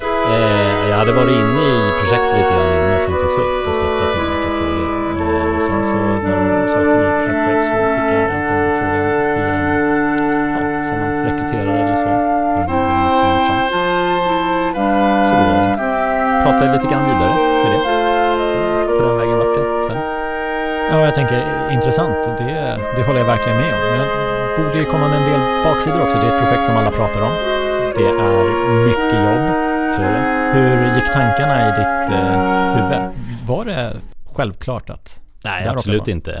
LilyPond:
<<
  \new Staff \with { instrumentName = "flute" } { \time 4/4 \tempo 4 = 58 e''2 fis''8 e''8 d''4~ | d''4 cis''4 d''4 e''4 | fis''2.~ fis''16 f''8.~ | f''16 g''4 a''4 f''4 e''8 f''16~ |
f''16 g''4 f''8 dis''8 d''4 g''8.~ | g''2 dis''2 | gis''4 f''4 dis''4 cis''4 | fis''2 f''4 fis''4 | }
  \new Staff \with { instrumentName = "oboe" } { \time 4/4 b'4 cis''2 b'4~ | b'4 a'2.~ | a'1~ | a'16 c''2 b'4 g'8.~ |
g'16 c''2 ais'4.~ ais'16~ | ais'2 c''2 | dis''4 cis''4 c''4 ais'4~ | ais'4 gis'2 ais'4 | }
  \new Staff \with { instrumentName = "clarinet" } { \time 4/4 gis'2 fis'2 | e'2 d'4. cis'8 | d'1~ | d'16 e'4 f'8 e'8 d'4 c'8.~ |
c'16 dis'4 f'2 dis'8.~ | dis'2. gis'4~ | gis'2~ gis'8 fis'8 f'4 | dis'2 cis'2 | }
  \new Staff \with { instrumentName = "bassoon" } { \time 4/4 e'8 dis'8 cis'8 b8 ais4 b8 a8 | gis4 a8 g8 fis8 d8 a4 | d2.~ d16 d'8.~ | d'16 c'4 f4 g4 c'8.~ |
c'8. ais8 a4 ais4 dis'8.~ | dis'4 dis4 gis2 | c'4 cis'4 gis4 ais4 | dis'4 c'4 cis'4 fis4 | }
>>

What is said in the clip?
Eh, jag hade varit inne i projektet lite grann inne som konsult och stöttat i olika frågor. Eh, och sen så när de sökte ny projektchef så fick jag egentligen frågan via en, ja, säger man, rekryterare eller så. Om det var något som var intressant. Så då pratade jag lite grann vidare med det. Ja, på den vägen vart det sen. Ja, jag tänker intressant. Det, det håller jag verkligen med om. Jag borde ju komma med en del baksidor också. Det är ett projekt som alla pratar om. Det är mycket jobb. Så är det. Hur gick tankarna i ditt eh, huvud? Var det självklart att Nej, absolut inte.